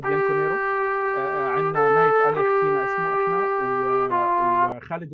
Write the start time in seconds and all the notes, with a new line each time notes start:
0.03 G4
1.74 A4
2.35 G4
4.10 F4